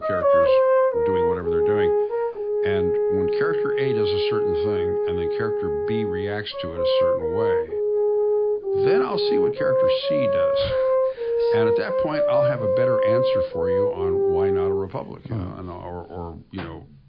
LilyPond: \new Staff \with { instrumentName = "horn" } { \time 4/4 \tempo 4 = 129 dis''8 cis''8 c''4 ais'4 gis'4~ | gis'8 ais'8 gis'2.~ | gis'1~ | gis'2 cis''8 c''4 ais'8~ |
ais'8 gis'2 g'4 gis'8~ | gis'8 c''4 cis''4. c''4 | ais'4. c''8 d''4 c''4~ | c''4 b'4 g'2 | }